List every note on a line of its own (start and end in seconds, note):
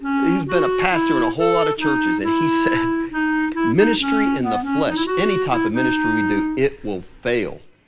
0.00 0.44 C#4
0.45 0.89 F#4
0.90 1.34 E4
1.36 1.77 A4
1.77 2.21 D#4
2.21 3.09 E4
3.10 3.53 D#4
3.53 3.74 E4
3.75 3.97 D#4
3.99 4.41 C#4
4.41 4.63 B3
4.63 4.85 C#4
4.87 4.96 D#4
4.96 5.05 E4
5.05 5.49 F#4
5.49 5.71 E4
5.72 6.59 D#4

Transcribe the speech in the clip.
who's been a pastor in a whole lot of churches, and he said, Ministry in the flesh, any type of ministry we do, it will fail.